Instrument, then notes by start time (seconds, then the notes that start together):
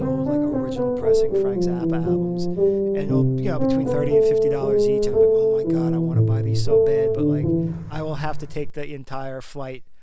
tuba
0.00 C4
0.25 D4
0.52 C4
0.76 B3
1.02 A3
1.30 G3
1.55 F3
1.79 E3
2.05 F3
2.56 G3
3.07 C3
3.58 C4
3.85 B3
4.09 A3
4.61 G#3
5.13 A3
5.64 E3
6.13 A2
6.68 A3
7.16 D3
7.42 E3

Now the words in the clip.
old like original pressing Frank Zappa albums, and you know between thirty and fifty dollars each. And I'm like, oh my god, I want to buy these so bad, but like I will have to take the entire flight